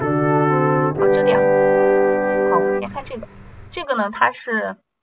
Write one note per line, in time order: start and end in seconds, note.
0.00 0.94 D3
0.00 0.48 D4
0.00 0.94 F#4
0.00 0.94 A4
0.48 0.95 C4
0.96 2.84 G3
0.96 2.83 B3
0.96 2.83 D4
0.96 2.85 G4